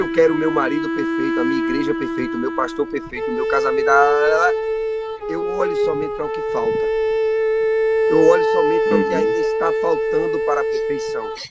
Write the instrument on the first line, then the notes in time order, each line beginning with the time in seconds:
violin
0.00 E4
3.14 A4
5.19 G#4
6.20 A4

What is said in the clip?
eu quero o meu marido perfeito, a minha igreja perfeita, o meu pastor perfeito, o meu casamento, eu olho somente para o que falta. Eu olho somente para o que uhum. ainda está faltando para a perfeição.